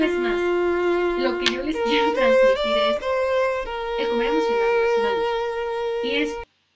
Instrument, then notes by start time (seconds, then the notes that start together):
violin
0.00 F4
1.73 A#4
2.15 C5
2.55 D5
3.01 C5
3.65 A#4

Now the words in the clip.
vez más, lo que yo les quiero transmitir es, el comer emocional no es malo y es